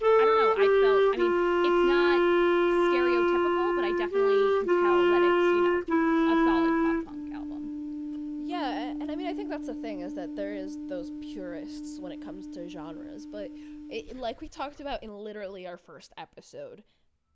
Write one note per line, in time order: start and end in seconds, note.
0.00 0.56 A4
0.56 1.15 G4
1.16 4.10 F4
4.10 4.65 G4
4.65 5.83 F4
5.88 7.03 E4
7.03 14.09 D4